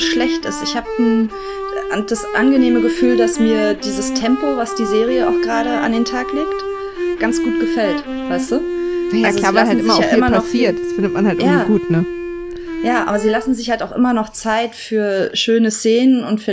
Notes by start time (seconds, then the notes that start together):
0.00 E4
0.41 D4
0.84 A4
1.29 G4
2.14 G#4
2.55 E4
2.96 F4
3.34 D4
3.80 C4
4.23 G#4
4.66 G4
5.07 F4
5.50 D4
5.91 G4
6.95 F4
7.18 E4
7.81 D4
8.04 C4
8.47 F4
9.69 E4
10.14 F4
12.66 E4
13.11 A4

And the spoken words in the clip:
schlecht ist. Ich habe das angenehme Gefühl, dass mir dieses Tempo, was die Serie auch gerade an den Tag legt, ganz gut gefällt, weißt du? Naja, Also klar, weil halt immer auch ja viel immer noch passiert. viel- Das findet man halt Ja. irgendwie gut, ne? Ja, aber sie lassen sich halt auch immer noch Zeit für schöne Szenen und für